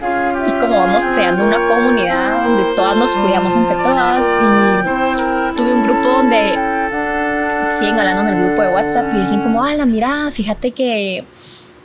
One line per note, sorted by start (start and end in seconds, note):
0.00 1.02 C#4
0.00 2.07 F4
0.00 0.33 G#4
0.00 0.35 F5
0.33 0.68 G4
0.33 0.69 E5
0.69 1.36 G#4
0.69 1.01 F5
1.01 1.37 C4
1.01 2.73 G5
1.36 2.07 A#3
1.36 2.05 C#5
2.07 2.41 C4
2.07 2.74 E4
2.07 3.78 C5
2.42 2.76 A#3
2.74 3.10 A3
2.74 4.81 F4
2.74 4.14 A5
3.14 3.45 G3
3.45 4.14 F3
3.78 3.95 D5
3.96 4.13 E5
4.14 4.83 A#3
4.14 4.83 D5
4.14 5.52 G5
4.83 5.52 C4
4.83 6.90 E4
4.83 5.17 C5
5.17 5.51 A#4
5.54 6.91 C#4
5.54 9.68 A4
5.54 6.54 A5
6.54 6.89 G5
6.90 8.28 D4
6.90 8.96 D4
6.90 9.66 F#5
8.28 9.66 D3
8.96 9.65 C#4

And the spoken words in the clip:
y como vamos creando una comunidad donde todas nos cuidamos entre todas. Y tuve un grupo donde siguen hablando en el grupo de WhatsApp y dicen como, la mira, fíjate que,